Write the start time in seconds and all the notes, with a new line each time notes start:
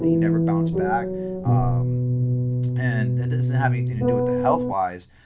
0.00 E3
0.73 F#3
1.45 B2
4.00 B3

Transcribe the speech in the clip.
He never bounced back. Um, and that doesn't have anything to do with the health wise.